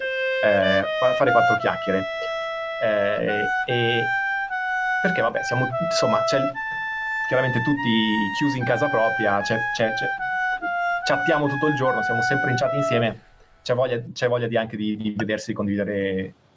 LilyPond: \new Staff \with { instrumentName = "clarinet" } { \time 4/4 \tempo 4 = 147 c''4. d''8 dis''4 f''4 | e''1 | fis''4 g''2 fis''4~ | fis''4 g''4 e''2 |
a''2. ais''4~ | ais''4 g''2 gis''4 | g''4 fis''4 f''4 fis''4 | gis''4 fis''2 e''4 | }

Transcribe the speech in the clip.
eh, fare quattro chiacchiere. Eh, e perché, vabbè, siamo, insomma, c'è, chiaramente tutti chiusi in casa propria, c'è, c'è, c'è, chattiamo tutto il giorno, siamo sempre in chat insieme, c'è voglia, c'è voglia di anche di, di, vedersi, di condividere